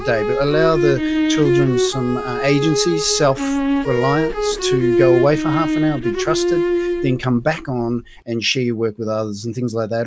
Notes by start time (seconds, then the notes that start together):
0.00 G#4
0.48 F#4
0.73 F4
0.96 D#4
1.44 F4
1.66 F#4
1.91 G#4
3.36 C#4
3.84 A#4
4.32 G#4
4.58 F#4
4.80 F4
5.28 D#4
6.03 F4
6.14 F#4
6.24 F4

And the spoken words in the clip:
day but allow the children some uh, agency self reliance to go away for half an hour, be trusted, then come back on and share your work with others and things like that.